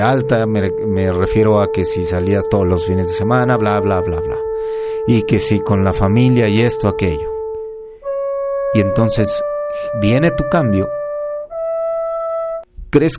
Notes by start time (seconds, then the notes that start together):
0.00 A4
8.01 C#5
9.17 D5
11.50 E5